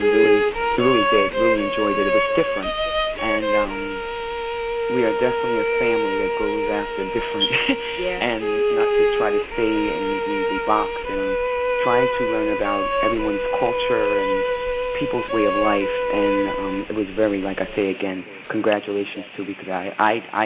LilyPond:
\new Staff \with { instrumentName = "violin" } { \time 4/4 \tempo 4 = 114 gis'4 ais'8 cis''4 c''8 cis''4~ | cis''4 dis''4 cis''8 c''8 ais'4~ | ais'1~ | ais'1 |
gis'2 ais'2~ | ais'4 b'2. | cis''4 b'2.~ | b'4 cis''4 b'2 | }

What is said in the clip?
We really we really did really enjoyed it. It was different, and um, we are definitely a family that goes after different, Yeah. and not to try to stay in the the box and try to learn about everyone's culture and people's way of life. And um, it was very, like I say again, congratulations too because I I I